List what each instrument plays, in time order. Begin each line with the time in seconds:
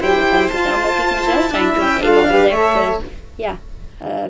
0.00 cello E4, saxophone G4, viola C5, violin G5
0.49 saxophone F4, cello F4, violin A5
1.26 cello E4
1.50 cello D4, saxophone E4, viola E5
1.77 cello C#4, violin G5
2.01 cello D4, saxophone F4, viola A4, violin F5
2.27 saxophone G4, viola B4
2.49 cello A3, saxophone A4, viola C#5, violin E5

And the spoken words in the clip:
wilde gewoon zo snel mogelijk mezelf zijn. Toen ik eenmaal ontdekte, ja, uh,